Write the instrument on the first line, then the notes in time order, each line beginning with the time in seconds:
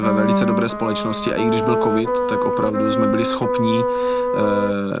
bassoon
0.01 G3
0.67 G#3
1.35 A3
2.03 B3
2.72 C4
3.40 B3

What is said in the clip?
ve velice dobré společnosti a i když byl covid, tak opravdu jsme byli schopní e,